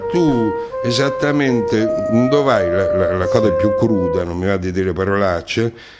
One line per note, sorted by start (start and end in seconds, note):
0.00 0.70 A#4
0.70 1.41 C5
1.44 1.78 A#4
1.78 2.48 D#5
2.49 3.19 D5
3.19 3.86 C5
3.86 4.21 B4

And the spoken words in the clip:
tu esattamente dove vai? La, la, la cosa più cruda, non mi va di dire parolacce.